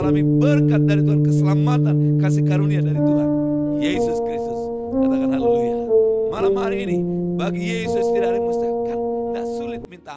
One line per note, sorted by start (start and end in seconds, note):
0.00 2.94 D3
2.94 3.92 D4
3.93 4.91 A#3
4.91 5.40 C4
5.40 5.87 A#3
5.87 6.36 A3
6.38 6.85 G3
6.85 7.84 F3
7.84 9.80 A#3